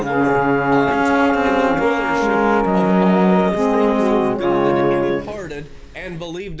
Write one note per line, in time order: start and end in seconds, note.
0.00 0.87 C#3
0.00 3.53 C#4
0.00 2.64 F5
0.06 1.77 G#4
0.91 1.34 C#4
1.34 1.77 C4
1.77 2.20 A#3
1.77 3.51 A#4
2.20 2.64 G#3
2.64 3.52 F#3
2.64 4.36 D#5
3.51 4.40 G#3
3.51 4.40 C4
3.51 3.95 G#4
3.96 4.36 F#4
4.36 5.27 C#3
4.36 5.27 G#3
4.36 5.23 F4
4.36 5.23 C#5